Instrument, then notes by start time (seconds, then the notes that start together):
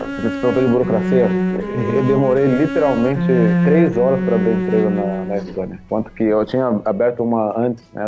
cello
0.00 C#4
0.82 F#3
1.59 G#3
2.37 C#4
3.15 F3
3.91 F#3